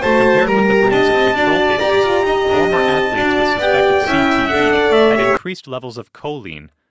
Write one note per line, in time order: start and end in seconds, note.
0.00 0.45 A3
0.00 0.46 F#4
0.00 0.45 C5
0.00 0.47 A5
0.45 0.90 G3
0.45 1.35 G4
0.45 0.90 A#4
0.45 0.90 A#5
0.90 1.12 D4
0.90 1.35 D#5
0.90 1.79 A5
1.12 1.33 C4
1.33 1.78 D4
1.33 1.79 F#4
1.33 2.25 D5
1.79 3.12 G4
1.79 2.03 G4
1.79 2.68 A#5
2.03 2.22 F4
2.22 2.45 D#4
2.22 3.15 D#5
2.50 2.69 D4
2.69 3.14 C4
2.69 3.61 A5
3.12 3.58 D4
3.12 3.56 F#4
3.12 4.06 D5
3.58 4.03 B3
3.58 4.04 G4
3.58 4.47 G5
4.04 4.50 C#4
4.04 4.49 E4
4.04 4.72 E5
4.47 4.90 D4
4.47 5.15 A4
4.47 4.92 F#5
4.72 5.15 D5
4.90 5.35 A3
4.90 5.37 E5
5.15 5.37 G4
5.15 5.37 C#5